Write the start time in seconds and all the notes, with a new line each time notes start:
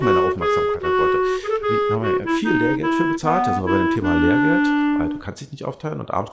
0.00 F#4
0.39 G#4
0.80 F#4
1.43 G#4
1.49 A4
1.60 G#4
2.00 F#4
2.23 E4
2.41 D#4
2.79 E4
3.22 B3
3.63 E4
4.00 D4